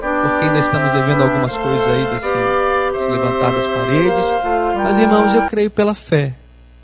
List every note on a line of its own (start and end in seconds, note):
0.00 0.73 B3
0.00 0.73 D4
0.00 1.46 G4
0.00 0.73 D5
0.73 1.10 C4
0.73 1.09 C4
0.73 1.45 E5
1.09 1.45 B3
1.09 1.46 D4
1.45 2.21 A3
1.45 2.22 A4
1.45 2.19 C5
1.45 2.91 F5
2.21 2.94 B3
2.21 4.41 G4
2.21 2.92 D5
2.92 4.02 C4
2.92 4.75 C5
2.92 4.03 E5
4.02 4.39 A#3
4.02 4.78 F5
4.41 4.73 A3
4.41 5.12 F4
4.73 5.46 G3
4.73 5.48 A#4
4.73 5.48 G5
5.12 5.48 E4